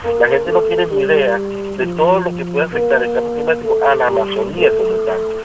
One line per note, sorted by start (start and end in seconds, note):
0.03 0.48 A#3
0.48 0.89 A3
0.89 1.80 G3
1.80 2.71 F3
2.72 3.63 A#3
3.63 4.07 A3
4.07 4.53 G3
4.57 5.43 A3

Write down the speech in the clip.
La gente no tiene ni idea de todo lo que puede afectar a la Amazonía como tal,